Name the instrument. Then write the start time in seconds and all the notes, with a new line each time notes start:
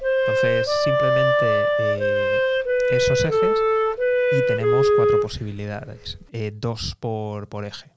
clarinet
0.00 C5
0.66 D5
1.97 C5
2.65 B4
3.29 A4
3.97 B4
4.60 G#4